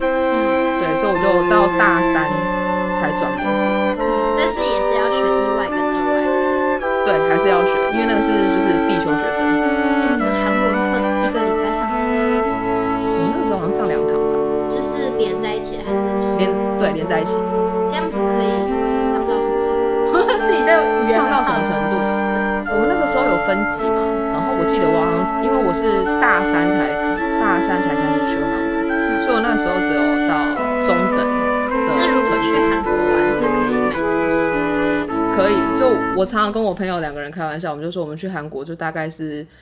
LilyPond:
<<
  \new Staff \with { instrumentName = "trumpet" } { \time 4/4 \tempo 4 = 53 g''4 a''2 g''8 ais''8~ | ais''4 a''4 g''2 | fis''4 e''8 fis''16 g''16 e''4. d''8~ | d''1~ |
d''2 g''2 | f''4 e''2 fis''4 | a''4. g''8 fis''4 e''8 d''8 | c''4 b'8 c''16 d''16 b'4 a'4 | }
  \new Staff \with { instrumentName = "saxophone" } { \time 4/4 c''2. b'8 c''8 | d''4. c''8 b'4 a'4~ | a'4 b'4 a'2 | fis'2 g'4 a'4 |
g'2 a'4 ais'4 | a'1~ | a'2. b'4~ | b'8 a'4 gis'16 fis'16 gis'4 e'4 | }
  \new Staff \with { instrumentName = "viola" } { \time 4/4 e'4 f'8 e'8 d'2 | g'4 fis'4 g'4 e'4 | d'8 cis'8 d'4. b8 cis'4 | a2 ais4 a4 |
ais8 c'8 d'2.~ | d'4 cis'2 d'4 | e'8 d'8 e'4 d'4 b4 | c'8 e'8 f'8 b8 e'8 d'8 cis'4 | }
  \new Staff \with { instrumentName = "bassoon" } { \time 4/4 c'4 f4 fis4 g8 a8 | b8 c'8 d'4 e'4 cis'4 | d'4 g4 a4 a,4 | d2 g4 fis4 |
g8 a8 ais4 a4 g4 | d4 a2 d'4 | cis'2 d'4 gis4 | a4 d4 e4 a,4 | }
>>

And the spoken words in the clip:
嗯，对，所以我就到大三才转模组。嗯，但是也是要学一外跟二外，对不对？对，还是要学，因为那个是就是必修学分。哎，欸，你们韩文课一个礼拜上几堂？我们那个时候好像上两堂吧，就是连在一起还是就是连对连在一起，这样子可以上到什么程度？自己对语言上到什么程度？对，我们那个时候有分级嘛，然后我记得我好像因为我是大三才大三才开始学韩文，嗯，所以我那个时候只有到中等的。那如果去韩国玩是可以买东西什么的？可以，就我常常跟我朋友两个人开玩笑，我们就说我们去韩国就大概是